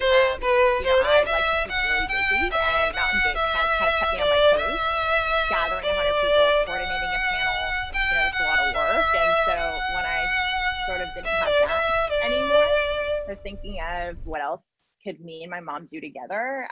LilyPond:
\new Staff \with { instrumentName = "violin" } { \time 4/4 \tempo 4 = 144 c''4 b'4 c''8 d''8 e''4 | fis''4 g''4 e''4 fis''4 | e''2 d''4 e''4~ | e''2 d''2 |
fis''2. g''4 | fis''4 e''2 fis''4~ | fis''2. e''8 d''8 | e''4 d''2. | }